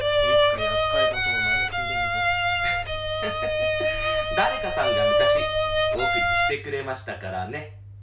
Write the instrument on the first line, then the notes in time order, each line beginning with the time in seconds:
violin
0.00 D5
0.58 D#5
1.13 F#5
1.71 F5
2.86 D#5
4.83 D5
5.37 D#5
5.98 F5